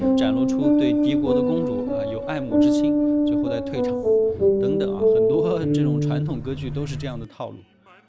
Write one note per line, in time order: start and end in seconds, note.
0.00 0.61 C4
0.61 1.24 D4
1.26 1.86 B3
1.86 2.49 C#4
2.51 3.44 D4
3.44 3.75 C#4
3.75 4.03 B3
4.03 4.34 A3
4.39 4.99 G3
4.99 5.61 A3
5.62 6.24 D3